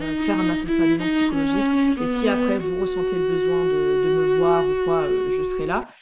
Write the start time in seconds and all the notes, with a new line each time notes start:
0.00 D#4
0.67 E4
0.99 D#4
1.31 C#4
1.96 B3
2.60 F#4